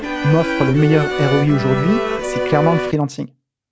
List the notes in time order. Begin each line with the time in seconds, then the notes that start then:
0.00 B3 D4 B4 G5
0.38 C#4 E4
0.71 D4 F#4 A4 F#5
1.09 B3 D5
1.46 G3 G4 B4 E5
1.84 A3
2.19 B3 F#4 D5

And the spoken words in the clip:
m'offre le meilleur ROI aujourd'hui? Ah bah, C'est clairement le freelancing.